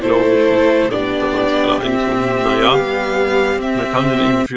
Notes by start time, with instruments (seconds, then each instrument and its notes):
0.00 cello A3, viola E4, violin A4 C5
0.91 cello B3, viola D4, violin G4 D5
1.81 viola C4, cello C4, violin E5
2.71 viola G3, cello B3, violin F5
3.56 cello C4, viola C4, violin E5